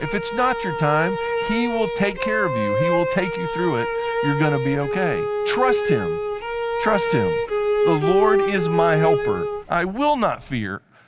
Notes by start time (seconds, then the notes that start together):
0.00 A#4
2.16 C5
3.18 A#4
4.81 G#4
6.40 A#4
7.48 G#4
8.01 G4
8.55 G#4